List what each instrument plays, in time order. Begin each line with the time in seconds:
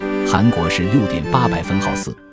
0.00 cello G3, viola B3, violin D4 G4
0.40 cello B3, viola D4, violin G4 D5
0.81 viola C4, cello C4, violin E5
1.00 violin D5
1.22 cello F3, viola F4, violin A4 A5
1.42 viola E4
1.62 cello G3, viola D4, violin B4 G5